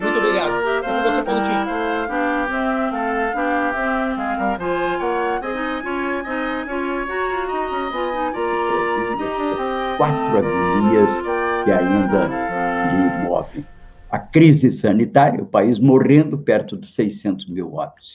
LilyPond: <<
  \new Staff \with { instrumentName = "flute" } { \time 4/4 \tempo 4 = 144 d''4. e''8 f''4 g''4 | f''2 e''4 f''4~ | f''4 e''4 f''4 gis''4 | fis''4 gis''2.~ |
gis''4 ais''2 gis''4 | ais''2. g''4 | a''4 ais''4 a''4 g''4~ | g''4. f''2~ f''8 | }
  \new Staff \with { instrumentName = "oboe" } { \time 4/4 a'4 ais'4 c''4 ais'4 | c''4 g'2 a'4 | g'2 gis'8 ais'8 c''4 | cis''4 dis''4 cis''4 dis''4 |
cis''2 dis''2 | d''2 dis''2~ | dis''4 d''4 a'4 d''4 | c''4 ais'8 a'2~ a'8 | }
  \new Staff \with { instrumentName = "clarinet" } { \time 4/4 f'4. g'8 c'8 d'8 e'4~ | e'4 d'4 c'2 | d'4 c'2 f'4~ | f'4 gis'16 dis'8. f'4 dis'4 |
f'4 fis'2 f'8 dis'8 | f'2 g'2 | c'4 f'2.~ | f'8 d'8 e'4 c'2 | }
  \new Staff \with { instrumentName = "bassoon" } { \time 4/4 d'8 c'8 ais4 a4 g4 | a4 b4 c'4 a4 | b4 c'4 gis8 g8 f4 | ais4 c'4 cis'4 c'4 |
cis'4 fis'8 f'8 dis'8 cis'8 b4 | ais2 dis'8 d'8 c'4 | a4 ais4 c'4 ais4 | c'4 c4 f2 | }
>>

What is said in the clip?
Muito obrigado. É com você, Paulo Tim. Do Brasil nessas quatro agonias que ainda lhe movem. A crise sanitária, o país morrendo perto dos 600 mil óbitos.